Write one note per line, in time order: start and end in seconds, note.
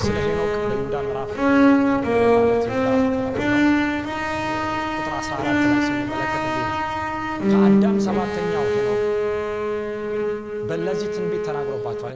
0.02 1.35 G#3
1.35 2.03 C#4
2.03 2.68 A#3
2.68 3.36 C4
3.37 4.04 D4
4.04 5.39 D#4
5.42 6.07 D4
6.07 7.40 D#4
7.40 8.07 G3
8.11 12.10 G#3